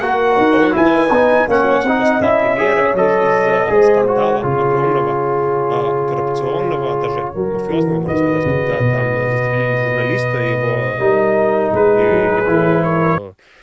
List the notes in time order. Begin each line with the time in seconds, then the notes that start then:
0.00 A#3 F#4 A#4 F#5
0.37 D#4
0.71 E4 B4 G#5
1.10 B3 D#4
1.47 A#3 C#4 C#5 F#5
1.83 C4 D#4 D#5
2.20 C#4 E4 E5
2.57 G#4 C#5
2.93 F#3 A4 D#5
3.68 G#3 G#4 C5
4.04 F#4 C#5
4.42 C#3 F4 G#4
7.34 F#3 F#4 A#4
7.69 E3
8.04 D#3 B4 D#5
8.45 C#3
8.79 B2
10.99 G3 D#4 A#4
11.73 G#3 G#4 B4
12.10 F#3
12.46 E3 E4
12.83 A#4 C#5